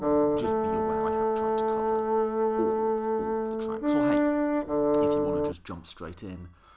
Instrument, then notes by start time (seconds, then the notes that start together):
bassoon
0.00 D3
0.41 A3
3.80 D4
4.67 D3